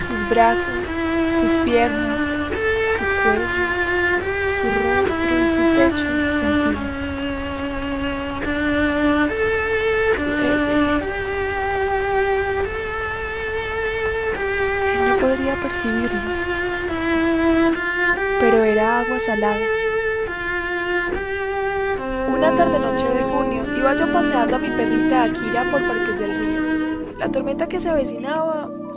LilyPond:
\new Staff \with { instrumentName = "cello" } { \time 4/4 \tempo 4 = 71 f'4 e'4 d'4 a'8 g'8 | f'4 g'4 e'4 d'4 | cis'2 d'4 a'4 | d'4 g'2 a'4~ |
a'4 g'4 f'2 | e'4 f'8 g'8 a'2 | f'4 g'4 c'2 | d'4 dis'4 f'4 dis'4 | }